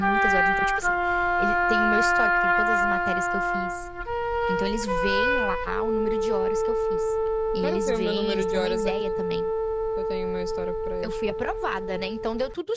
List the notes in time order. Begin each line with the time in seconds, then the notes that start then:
0.00 G4
0.81 F4
4.05 A#4
4.86 B4
5.66 A4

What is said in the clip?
muitas horas. Então, tipo assim, ele tem o meu histórico, tem todas as matérias que eu fiz. Então, eles veem lá o número de horas que eu fiz. E Quero eles ver o meu veem, número eles de horas ideia aqui. também. Eu tenho meu histórico pra Eu ele. fui aprovada, né? Então deu tudo